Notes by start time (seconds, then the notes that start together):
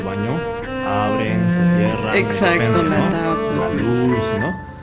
0.00 A#3
0.65 C4
1.26 F3
1.92 A#3
2.54 A3
2.87 G3
3.15 A3
3.80 A#3
4.09 A3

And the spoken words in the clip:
baño, abren, se cierran, Exacto, depende, la ¿no? tapa, la sí. luz, ¿no?